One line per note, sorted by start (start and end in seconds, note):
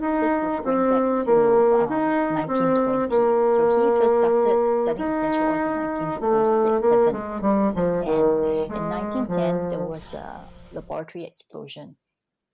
0.00 0.62 D#4
0.64 1.25 C4
1.25 1.87 A#3
1.88 2.47 D#4
2.47 3.09 C4
3.09 4.95 A#3
4.98 6.20 D#4
6.20 6.80 A3
6.80 7.11 A#3
7.11 7.41 G#3
7.41 7.72 G3
7.75 8.04 F3
8.04 8.66 D#3
8.68 9.27 G#3
9.27 9.89 F3